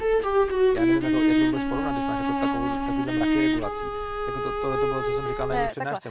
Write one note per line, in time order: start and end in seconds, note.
0.00 0.22 A4
0.22 0.48 G4
0.50 0.75 F#4
0.77 1.01 E4
1.01 1.53 D#4
1.53 3.07 C#4
3.07 3.59 D#4
3.62 5.69 G#4